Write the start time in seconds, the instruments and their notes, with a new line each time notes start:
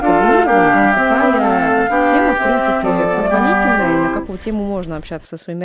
0.00 bassoon D4, clarinet F4, oboe A4, flute F5
0.22 bassoon A3
0.46 bassoon A#3, clarinet D4, oboe G4
0.73 bassoon G3
0.92 clarinet C4, bassoon C4, flute E5
1.18 bassoon B3
1.38 bassoon A3, oboe A4, flute F5
1.89 bassoon B3, clarinet D4, oboe G4
2.37 clarinet C4, bassoon C4, flute E5
2.82 bassoon F3, oboe A4, flute D5
3.09 clarinet B3
3.21 clarinet A3
3.29 bassoon G3, clarinet B3, oboe G4
3.78 bassoon C3, clarinet E4, flute C5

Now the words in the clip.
табуирована, а какая тема, в принципе, позволительная, и на какую тему можно общаться со своими